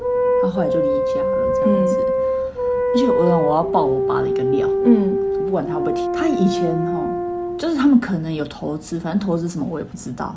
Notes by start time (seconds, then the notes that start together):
0.00 B4
0.54 C5
2.55 B4
3.59 G4
5.62 F4